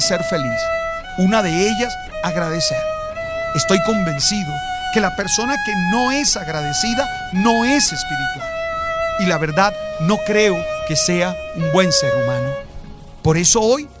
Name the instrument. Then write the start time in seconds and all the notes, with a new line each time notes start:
violin
0.00 E5
1.03 F#5
2.11 D#5
3.15 E5
4.22 F#5
5.22 G#5
6.32 F#5
7.34 G#5
7.88 F#5
8.39 E5
9.49 D#5
11.59 C#5